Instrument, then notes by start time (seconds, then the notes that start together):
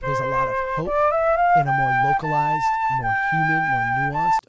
flute
0.02 C5
0.85 D5
1.11 E5
1.36 F5
1.65 G5
2.22 A5
3.02 G5
4.13 A5